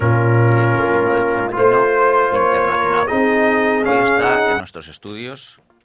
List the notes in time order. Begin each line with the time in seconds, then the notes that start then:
0.00 A#2 C#4 F4 A#4
0.77 A#3
1.51 A3 F4 C5
2.31 A#3 C#5
2.71 A#4
3.07 C4 D#4 G#4 D#5
3.83 C#4 F5
4.20 D#4 F#5